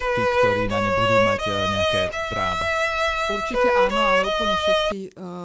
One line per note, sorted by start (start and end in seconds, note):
0.00 0.68 B4
0.69 1.38 C#5
1.38 2.09 D#5
2.12 3.53 E5
3.53 3.89 B4
3.90 4.24 C#5
4.24 4.92 D#5